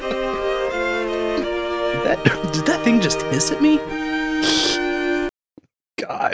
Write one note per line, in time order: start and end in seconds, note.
0.00 0.35 C4
0.00 0.71 G4
0.00 1.41 C5
0.00 0.70 D#5
0.37 0.71 A#3
0.70 1.42 A3
0.70 2.12 F4
0.70 1.05 F5
1.07 1.43 D#5
1.42 2.11 A#3
1.42 5.29 A#4
1.42 2.13 D5
2.11 3.87 D#3
2.11 3.91 G4
2.11 3.89 D#5
3.89 4.60 D#4
3.89 4.61 D#4
3.89 5.29 G5
4.60 5.29 D4
4.60 5.29 F4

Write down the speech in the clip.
Did that did that thing just hiss at me? God.